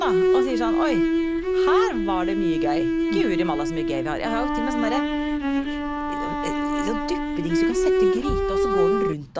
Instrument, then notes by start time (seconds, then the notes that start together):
viola
0.00 F#4
0.49 E4
1.43 F#4
1.92 E4
4.23 D4
5.40 C#4
5.64 D4
7.49 E4
7.71 F#4
8.23 G4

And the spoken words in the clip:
da, og sier sånn Oi, her var det mye gøy. Guri malla så mye gøy vi har. Jeg har jo til og med sånn derre sånn duppedings du kan sette gryta, og så går den rundt